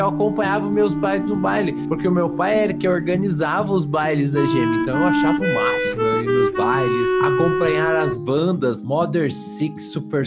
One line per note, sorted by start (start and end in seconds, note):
0.00 4.33 D4
4.33 4.88 E4
4.89 5.40 D4
5.40 5.95 B4
5.96 6.23 A4
6.24 6.51 G4
6.52 8.15 F#4